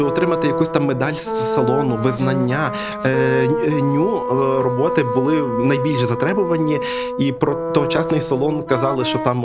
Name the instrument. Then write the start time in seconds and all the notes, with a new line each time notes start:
bassoon
0.00 E3
1.24 A3
1.86 G#3
2.18 F#3
2.47 G#3
3.11 A#3
3.68 B3
7.43 E3
8.66 E4
8.98 D#4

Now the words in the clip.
отримати якусь там медаль з салону, визнання ню роботи були найбільш затребувані, і про тогочасний салон казали, що там